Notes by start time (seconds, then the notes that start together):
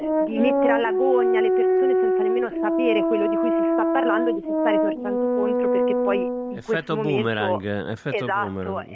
0.00 D#4
0.28 C#4
0.83 F#4
2.51 E4
4.43 D#4
4.95 B3